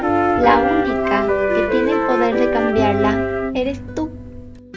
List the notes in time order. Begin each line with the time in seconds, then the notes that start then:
0.00 D4 F4 A4 F5
0.42 B3 D4 G4
0.85 C4 G4 E5
1.03 C5
1.25 G3 B4 D5
1.48 F4
1.66 A3 E4 C5
1.90 A4
2.09 F4
2.30 B3 E4 G4 D5
2.53 D4
2.71 C4 E5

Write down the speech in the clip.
la única que tiene el poder de cambiarla eres tú.